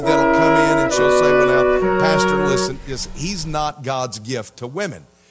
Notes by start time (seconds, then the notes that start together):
0.00 C#3 E4 A#4 E5
0.89 B2 F#4 B4 D5
1.80 F#3 A#4 C#5